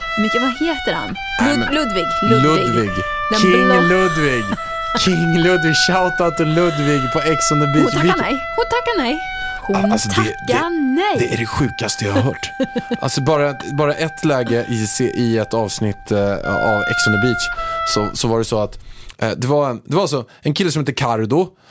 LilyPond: \new Staff \with { instrumentName = "oboe" } { \time 4/4 \tempo 4 = 106 e''4 fis''4 g''8 fis''8 e''4~ | e''4 d''2. | e''4 fis''2 e''4~ | e''1 |
fis''4 g''2.~ | g''1~ | g''1~ | g''4 f''2 e''4 | }